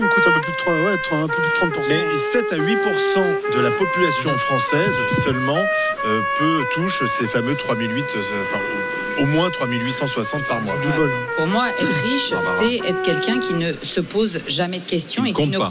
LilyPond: \new Staff \with { instrumentName = "trumpet" } { \time 4/4 \tempo 4 = 141 ais'4 c''2 ais'4 | gis'2 g'2 | gis'4 c''4 cis''4 b'4~ | b'8 cis''8 dis''4 cis''4. b'8 |
cis''4 b'2.~ | b'1 | cis''4 b'4. ais'8 b'4~ | b'4 ais'4 fis'2 | }